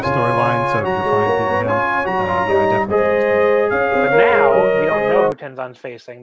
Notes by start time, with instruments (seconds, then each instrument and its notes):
0.00 tuba C#3, trombone F4, horn C#5, trumpet G#5
0.82 tuba F#3, trombone F#4, trumpet A#5
1.03 tuba G#3
1.25 tuba A#3
1.47 tuba B3
1.65 tuba C#4, trombone F4, trumpet G#5
2.04 tuba F#3, trombone F#4, trumpet A#5
2.27 trombone F4
2.47 tuba G3, trombone D#4
2.88 tuba G#3, trombone G#4, horn C5, trumpet D#5
3.69 tuba C#4, horn C#5, trumpet F5
3.92 tuba C4
4.11 tuba A#3, trombone A#4
4.29 tuba G#3
4.51 tuba F#3, trumpet D#5
4.90 tuba G#3, trombone G#4, horn C5
5.14 trombone F#4